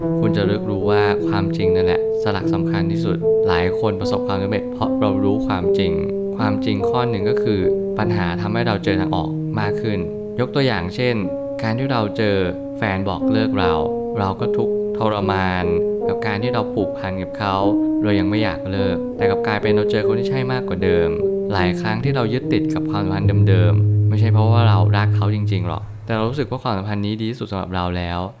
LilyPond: \new Staff \with { instrumentName = "tuba" } { \time 4/4 \tempo 4 = 75 e8 fis8 gis8 e8 a4 e4 | a4 b4 c'4 g4 | c'8 ais8 gis8 g8 f4 dis4 | gis2 cis'2~ |
cis'8 c'8 ais4 gis4 fis8 gis8 | ais8 b8 cis'4 dis'4 cis'8 b8 | ais8 gis8 g4 gis8 g8 f8 cis8 | dis4 gis,2. | }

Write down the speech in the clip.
คุณจะรึกรู้ว่าความจริงนั่นแหละลักสำคัญที่สุด หลายคนประสบความสำเร็จเพราะเรารู้ความจริงความจริงข้อหนึ่งก็คือปัญหาทำให้เราเจอทางออกมากขึ้นยกตัวอย่างเช่นการที่เราเจอแฟนบอกเลิกเราเราก็ทุกทรมานกับการที่เราผูกพันกับเขาเรายังไม่อยากเลิก แต่กับกลายเป็นเราเจอคนที่ใช่มากกว่าเดิมหลายครั้งที่เรายึดติดกับความสัมพันธ์เดิมๆไม่ใช่เพราะว่าเรารักเขาจริงๆหรอก แต่เรารู้สึกว่าความสัมพันธ์นี้ดีที่สุดสำหรับเราแล้ว